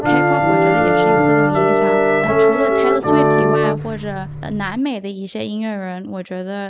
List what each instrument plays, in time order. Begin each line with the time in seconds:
0.00 tuba D3, trombone D4, horn F4, trumpet F5
0.41 tuba E3, horn G4
0.76 tuba F3, horn A4
1.17 tuba D3
1.52 tuba G3, horn A#4, trumpet E5
2.27 tuba A3, trombone C#4, horn A4
2.67 horn G4
3.02 tuba D3, trombone A3, horn F#4, trumpet D5